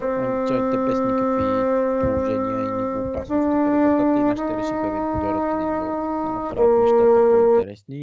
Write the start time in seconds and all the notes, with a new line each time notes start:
0.00 C4
3.28 D4
4.36 D#4
6.56 A#3